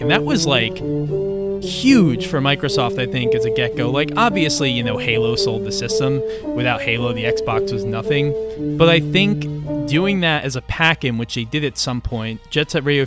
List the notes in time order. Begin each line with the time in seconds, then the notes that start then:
0.00 D3
0.26 E3
0.52 F#3
0.80 D3
1.09 G3
1.61 F#3
1.89 E3
2.14 F#3
2.67 G3
3.22 A3
3.74 D3
4.30 D4
4.56 C#4
4.81 B3
5.12 A3
5.36 G3
5.88 A3
6.43 D4
6.69 C#4
6.98 B3
7.22 A3
7.50 G3
8.04 A3
8.56 D3
9.66 D4
9.92 C#4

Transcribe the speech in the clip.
And that was like huge for Microsoft, I think, as a get go. Like, obviously, you know, Halo sold the system. Without Halo, the Xbox was nothing. But I think doing that as a pack in, which they did at some point, Jet Set Radio